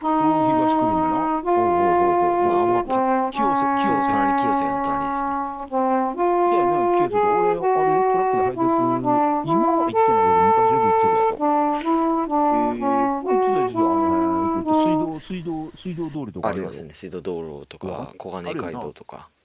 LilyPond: \new Staff \with { instrumentName = "saxophone" } { \time 4/4 \tempo 4 = 127 dis'2. f'4~ | f'2 c'4 cis'4~ | cis'1 | c'4 f'2 gis'4 |
fis'2 e'4 d'4 | e'4 a'2. | d'4 e'4 d'4 cis'4 | fis'4 e'2 dis'4 | }